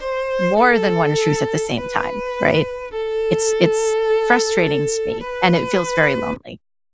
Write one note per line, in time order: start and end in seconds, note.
0.00 0.56 C5
0.56 1.71 A4
1.76 2.91 B4
2.91 5.20 A4
5.20 6.35 B4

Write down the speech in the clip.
more than one truth at the same time, right? It's, it's frustrating to me and it feels very lonely,